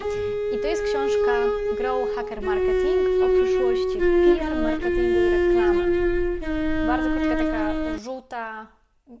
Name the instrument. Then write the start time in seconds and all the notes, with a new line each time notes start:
viola
0.00 G#4
2.42 F#4
3.98 F4
4.39 D#4
4.80 F4
6.40 D#4